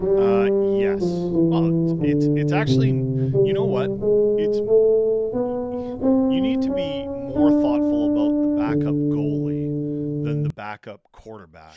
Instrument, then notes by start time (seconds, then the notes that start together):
tuba
0.00 G3
0.99 F3
1.32 E3
1.99 D3
2.67 C3
3.32 G3
4.00 G#3
4.67 A3
5.32 B3
6.02 C4
6.68 C#4
7.35 D4
8.67 D3